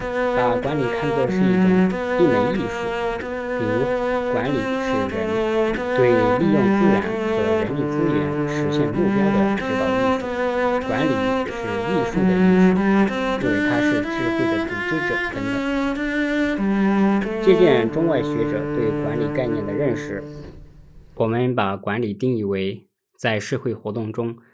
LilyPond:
\new Staff \with { instrumentName = "cello" } { \time 4/4 \tempo 4 = 94 b4 ais4 fis4 b4 | ais4 b2 c'4 | a4 b4 g4 a4 | d2 g4 c'4 |
b4 c'4 ais4 fis4 | g8 c'8 d'4 e'4 f'4 | cis'4 d'4 g4 a4 | d1 | }